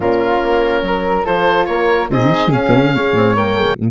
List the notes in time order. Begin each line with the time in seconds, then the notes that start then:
0.00 A#2 C#4 F4 A#4
0.42 A#3
0.82 F#3 A#4
1.24 F3 F4 A4 C5
1.65 A#3 A#4 C#5
2.09 C4 D#4 G#4 D#5
2.50 C#4 F5
2.94 G#4 C#5
3.15 C4
3.35 A#3 A#4 G5
3.56 G#4